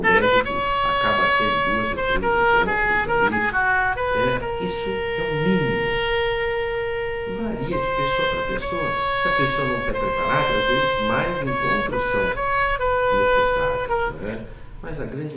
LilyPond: \new Staff \with { instrumentName = "oboe" } { \time 4/4 \tempo 4 = 136 a'8 b'8 cis''2.~ | cis''8 c''8 ais'4 gis'4 ais'8 gis'8 | fis'4 b'4 ais'2~ | ais'1~ |
ais'4. c''2 cis''8~ | cis''2~ cis''8 c''4.~ | c''2 cis''4 b'4 | cis''4 b'2~ b'8 ais'8 | }